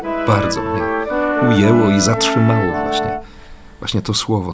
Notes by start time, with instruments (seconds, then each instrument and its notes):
0.00 bassoon G#3, clarinet E4, oboe B4, flute E5
0.27 flute D5
0.54 bassoon A3, oboe A4, flute C#5
0.78 oboe G4
1.04 bassoon B3, clarinet D4, oboe F#4, flute D5
1.34 bassoon A3
1.59 bassoon G3, oboe B4, flute E5
2.10 bassoon A3, clarinet C#4, oboe A4
2.66 bassoon D3, clarinet A3, flute F#5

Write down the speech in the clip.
bardzo mnie ujęło i zatrzymało właśnie, właśnie to słowo,